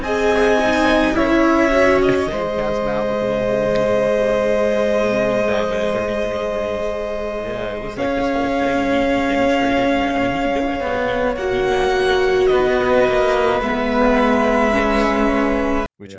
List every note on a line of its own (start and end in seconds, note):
0.00 1.13 C4
0.00 0.58 G#4
0.00 1.16 D#5
0.00 1.15 G#5
0.58 1.14 D#4
1.14 2.29 C#4
1.14 1.71 E4
1.14 2.29 C#5
1.14 2.00 E5
1.71 2.27 F#4
2.01 7.96 D#5
2.27 7.96 G#3
2.27 11.33 G#4
2.27 7.96 C5
7.96 10.79 C#4
7.96 12.49 C#5
7.96 11.35 F5
10.79 11.36 B3
11.35 12.49 A#3
11.35 13.62 F#4
11.35 12.46 F#5
12.46 13.07 B3
12.46 15.86 B4
12.46 13.60 D#5
13.07 13.60 A#3
13.60 15.86 G#3
13.60 14.71 B3
13.60 15.86 E5
14.71 15.85 C#4